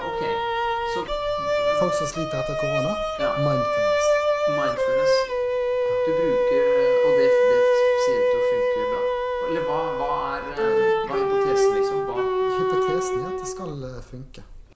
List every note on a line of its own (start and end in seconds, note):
0.00 1.05 A#4
1.07 2.12 D5
2.14 3.19 D#5
3.19 4.76 D5
4.76 5.28 C5
5.28 10.54 B4
10.55 11.08 A4
11.11 12.14 G4
12.14 13.72 F#4